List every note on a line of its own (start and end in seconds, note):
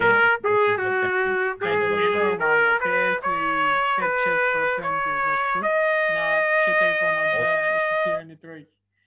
0.00 0.40 A#4
0.44 0.77 G#4
0.77 1.57 F#4
1.61 2.39 G#4
2.39 2.79 A#4
2.80 3.20 B4
3.22 4.00 C#5
4.00 4.80 B4
4.82 5.62 C#5
5.62 8.20 D#5